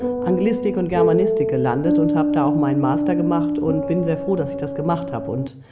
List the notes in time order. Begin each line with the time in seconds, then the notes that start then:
0.00 B3
0.94 A3
1.82 D4
3.66 C#4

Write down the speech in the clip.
Anglistik und Germanistik gelandet und habe da auch meinen Master gemacht und bin sehr froh, dass ich das gemacht habe. Und